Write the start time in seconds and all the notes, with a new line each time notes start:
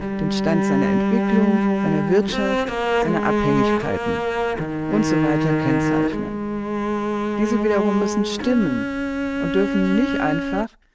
0.00 G3
2.31 C4
2.67 A#3
3.06 G#3
3.81 A#3
4.58 D#3
6.11 G#3
8.41 C#4